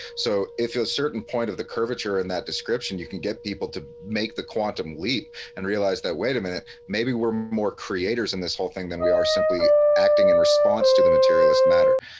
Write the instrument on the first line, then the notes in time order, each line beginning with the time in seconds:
horn
0.00 A#4
8.99 D#5
9.59 D5
10.79 C5